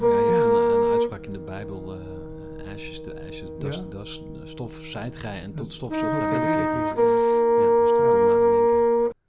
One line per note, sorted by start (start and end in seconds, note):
0.00 1.07 A#3
1.07 5.89 D#3
5.89 6.95 D#4
6.95 9.10 A#3